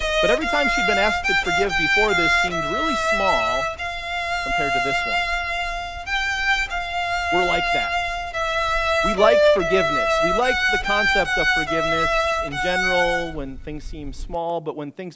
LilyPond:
\new Staff \with { instrumentName = "violin" } { \time 4/4 \tempo 4 = 144 dis''4 f''2 g''8 f''8 | g''4 f''4 e''2~ | e''4 f''2.~ | f''2~ f''8 g''4. |
f''1 | e''2 d''4 e''4~ | e''4 fis''4 g''4 fis''4 | e''2 fis''2 | }